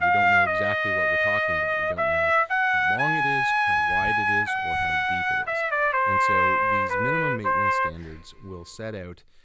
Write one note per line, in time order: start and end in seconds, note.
0.00 0.46 F5
0.46 1.95 D#5
1.97 2.46 E5
2.49 2.98 F#5
2.98 4.46 G#5
4.46 5.45 F#5
5.46 5.71 E5
5.71 5.92 D5
5.92 6.89 C5
6.89 7.39 B4
7.44 7.93 C5